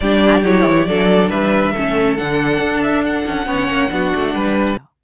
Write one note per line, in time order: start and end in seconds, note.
0.00 0.42 G3
0.00 0.44 D4
0.00 0.88 G4
0.00 0.43 D5
0.42 0.64 F#3
0.42 0.88 E4
0.42 0.85 C#5
0.66 0.86 E3
0.85 1.30 F#3
0.85 1.75 D4
0.85 1.29 A4
0.85 1.29 D5
1.29 1.74 G3
1.29 1.72 B4
1.29 2.16 E5
1.72 2.19 A3
1.72 2.17 C#4
1.72 3.46 A4
2.16 2.58 D3
2.16 3.46 D4
2.16 2.82 F#5
2.58 3.23 D4
2.83 3.04 E5
3.04 4.77 F#5
3.26 3.46 C#4
3.46 3.67 B3
3.46 3.89 C#4
3.46 3.90 C#5
3.68 3.89 A#3
3.90 4.12 B3
3.90 4.77 D4
3.90 4.34 F#4
4.14 4.34 A3
4.34 4.77 G3
4.34 4.77 B4